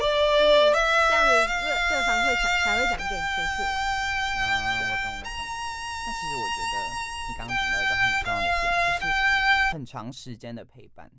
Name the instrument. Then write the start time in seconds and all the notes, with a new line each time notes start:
violin
0.00 D5
0.74 E5
1.47 F5
2.98 G5
5.24 A#5
7.48 G5
8.25 F5
9.00 G5